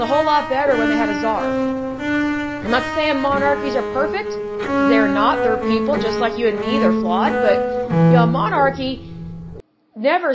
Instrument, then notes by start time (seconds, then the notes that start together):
double bass
0.00 D#4
0.70 D4
1.34 C4
1.98 D4
2.66 D#4
3.32 G#3
4.66 C#4
5.31 B3
5.61 A3
5.95 G#3
6.61 A3
7.29 B3
7.91 E3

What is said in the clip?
a whole lot better when they had a czar. I'm not saying monarchies are perfect, because they're not. They're people just like you and me. They're flawed. But, you know, a monarchy never